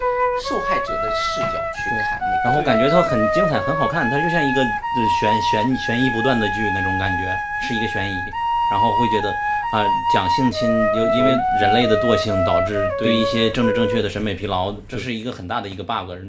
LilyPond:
\new Staff \with { instrumentName = "flute" } { \time 4/4 \tempo 4 = 137 b'4 cis''4 e''2 | gis''4 fis''4 e''4 dis''4 | cis''4 gis''2 ais''4~ | ais''4 gis''2.~ |
gis''2. ais''4~ | ais''4 gis''4 ais''2 | dis''4 e''4 fis''4 dis''4 | e''4 dis''8 cis''4. b'4 | }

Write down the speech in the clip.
受害者的视角去看那个，然后感觉它很精彩，很好看，它就像一个呃悬悬悬疑不断的剧那种感觉，是一个悬疑，然后会觉得 啊、讲性侵，就因为人类的惰性导致对一些政治正确的审美疲劳，这是一个很大的一个 bug，